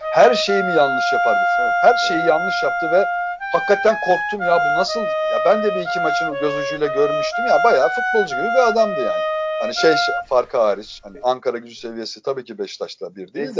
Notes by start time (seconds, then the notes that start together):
0.00 D#5
0.46 F5
3.38 G5
3.88 G#5
4.38 F5
4.86 D#5
5.84 F5
6.30 C#5
6.82 D#5
7.31 F5
7.79 F#5
8.28 F5
8.75 D#5
9.74 F5